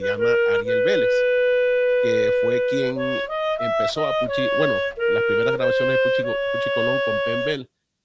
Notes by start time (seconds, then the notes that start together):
0.00 B4
0.17 A#4
0.64 B4
2.95 C#5
3.28 D#5
3.58 E5
3.95 D#5
4.27 C#5
4.96 A#4
5.58 C5
6.23 C#5